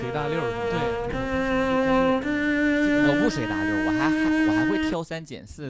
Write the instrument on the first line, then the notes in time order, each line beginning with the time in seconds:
cello
0.00 A#3
1.13 C4
2.22 D4
3.29 D#4